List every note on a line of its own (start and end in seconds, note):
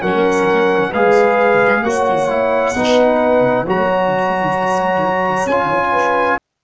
0.00 0.92 F#3
0.00 0.92 C#4
0.00 0.89 A#4
0.00 0.92 F#5
0.89 1.82 G#3
0.89 1.85 G#4
0.89 1.80 B4
0.89 1.83 F5
1.82 2.73 A#3
1.82 2.29 F#4
1.82 2.75 C#5
1.82 3.65 F#5
2.29 2.74 E4
2.74 3.65 B3
2.74 3.66 D#4
2.74 3.66 B4
3.66 5.46 F#3
3.66 5.48 F#4
3.66 5.91 C#5
3.66 5.47 A#5
5.46 6.37 C#4
5.46 6.38 F4
5.46 6.38 G#5
5.91 6.37 B4